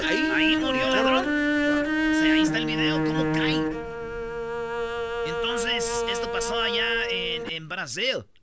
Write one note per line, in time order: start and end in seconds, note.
0.00 0.61 D#4
0.61 1.24 C4
1.24 1.84 D4
1.84 2.47 D#4
2.47 3.71 D#3
3.71 7.46 A#3